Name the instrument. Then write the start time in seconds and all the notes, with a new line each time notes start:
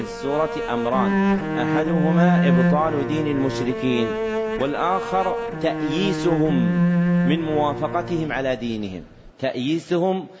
cello
0.00 A#3
0.92 G3
1.39 D#3
1.85 F3
2.78 A#2
3.68 A3
4.61 A#3
5.52 D#3
6.47 F3
7.38 A#2